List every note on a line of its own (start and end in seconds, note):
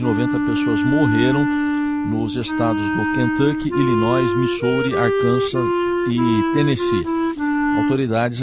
0.00 2.44 D4
2.44 3.67 D#4
3.68 4.59 F4
4.59 4.90 A#4
4.90 5.51 G4
5.51 6.12 F4
6.14 6.75 E4
6.75 7.02 F4
7.02 7.33 E4
7.35 7.96 D4